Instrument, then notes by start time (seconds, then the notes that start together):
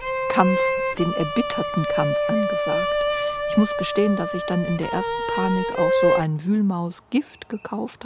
violin
0.00 C5
0.97 D5
4.81 A#4
5.74 C5